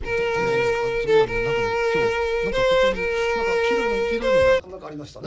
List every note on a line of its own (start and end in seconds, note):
0.04 1.05 A#4
1.05 1.26 A4
1.27 2.52 A#4
2.52 2.94 C5
2.95 4.21 A#4
4.22 4.60 C5